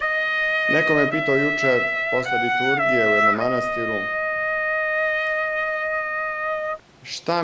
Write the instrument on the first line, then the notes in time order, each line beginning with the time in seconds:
trumpet
0.00 D#5
1.11 E5
2.24 F#5
2.78 E5
3.39 D#5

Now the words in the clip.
Neko me pitao juče posle liturgije u jednom manastiru šta